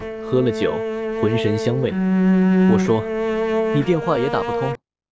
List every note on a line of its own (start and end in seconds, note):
0.00 1.89 A3
1.90 2.85 F#3
2.87 3.82 A3
3.84 4.75 A#3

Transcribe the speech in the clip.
喝了酒，浑身香味。我说：“你电话也打不通，